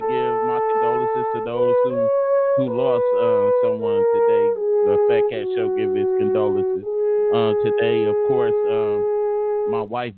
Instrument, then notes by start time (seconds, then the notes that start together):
horn
0.00 A4
1.54 B4
1.90 C#5
2.67 B4
3.79 A#4
4.55 G#4
5.32 F#4
6.82 G#4